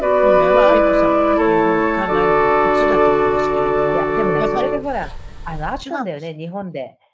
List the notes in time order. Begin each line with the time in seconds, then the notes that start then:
0.00 B3 F#4 B4 D5
0.64 G#3 E4
1.36 A3 A4 C#5
2.06 D3 F#4 D5